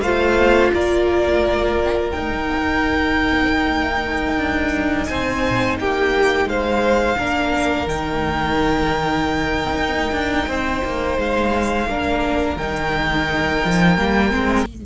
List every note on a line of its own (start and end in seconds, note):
0.00 0.70 A3
0.00 2.13 F4
0.00 0.71 C5
0.00 0.70 F5
0.72 2.12 A#3
0.72 5.09 A#4
0.72 2.10 D5
2.10 4.37 D#4
2.10 7.17 D#4
2.10 5.06 G5
4.37 5.07 D4
5.06 5.78 C4
5.06 5.78 C5
5.06 5.75 G#5
5.78 6.45 A#3
5.78 6.49 G4
5.78 6.48 G5
6.45 7.15 G#3
6.45 7.17 C5
6.45 7.88 F5
7.17 7.86 A#3
7.17 7.87 D4
7.17 10.48 A#4
7.86 9.76 D#3
7.86 11.88 D#4
7.86 11.19 G5
9.76 10.11 D#4
10.11 10.46 D4
10.46 10.81 C4
10.46 11.88 C5
10.84 11.17 A#3
11.17 11.86 G#3
11.17 12.57 F5
11.86 12.56 A#3
11.86 12.58 D4
11.86 14.66 A#4
12.56 13.60 D#3
12.56 13.97 D#4
12.56 14.66 G5
13.64 13.97 F3
13.97 14.32 G3
13.97 14.31 A#3
14.31 14.66 G#3
14.31 14.66 C4